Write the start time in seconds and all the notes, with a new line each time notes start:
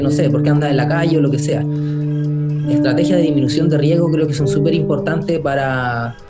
0.00 D3
2.64 D4
3.50 D3
4.40 G3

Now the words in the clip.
no sé, porque andas en la calle o lo que sea. Estrategias de disminución de riesgo creo que son súper importantes para